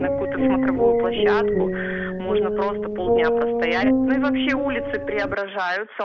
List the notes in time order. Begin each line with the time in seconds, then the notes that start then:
0.00 C#4
0.39 C4
0.77 A#3
1.16 G#3
1.52 F#3
2.26 G#3
3.05 A#3
3.81 C4
4.53 C#4